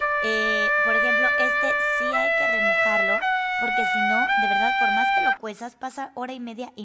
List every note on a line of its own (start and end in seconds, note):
0.00 2.12 D5
2.12 3.19 E5
3.21 4.28 F#5
4.28 5.35 G5